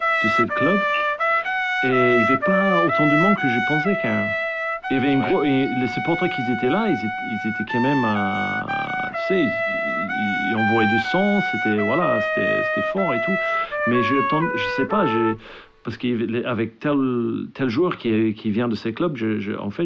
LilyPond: \new Staff \with { instrumentName = "trumpet" } { \time 4/4 \tempo 4 = 125 e''4 d''4. e''8 fis''4 | e''4 d''4 e''4 fis''4 | e''2 fis''2~ | fis''1 |
a''4 fis''4 g''8 fis''8 e''4~ | e''4 fis''4 g''4 fis''4~ | fis''8 e''8 dis''2 e''4~ | e''8 d''8 cis''4 b'4 a'4 | }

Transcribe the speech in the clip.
de ce club et il n'y avait pas autant de monde que je pensais quand même. Ouais. gros- et les supporters qui étaient là, ils étaient, ils étaient quand même, euh, tu sais, ils, ils- envoyaient du son, c'était voilà, c'était c'était fort et tout. Mais je je sais pas, j'ai parce qu'avec tel tel joueur qui, qui vient de ces clubs, je, je- en fait,